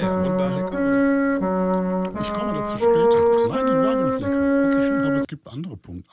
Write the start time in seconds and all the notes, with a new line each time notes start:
0.00 F#3
0.71 C#4
1.40 F#3
2.14 G#3
2.79 A#3
3.51 C4
4.20 C#4